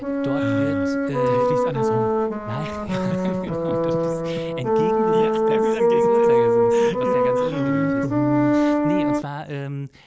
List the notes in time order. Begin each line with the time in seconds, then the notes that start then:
0.00 C#4
1.12 B3
1.73 A3
2.29 G#3
2.87 F#3
3.47 E3
4.63 A3
5.76 A#3
6.92 B3
7.50 C#4
8.08 D4